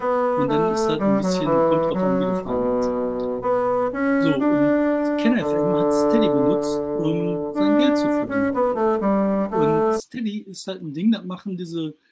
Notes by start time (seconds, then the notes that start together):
0.00 B3
0.47 A3
0.99 G3
1.22 F#3
1.44 E3
1.93 F#3
2.46 B2
3.41 B3
3.92 C#4
4.38 D4
5.39 D3
7.53 D4
8.28 C#4
8.53 B3
8.74 A3
9.00 G3
9.50 A3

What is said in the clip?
Und dann ist halt ein bisschen, kommt drauf an, wie du verhandelst. So, und KenFM hat Steady benutzt, um sein Geld zu verdienen. Und Steady ist halt ein Ding, das machen diese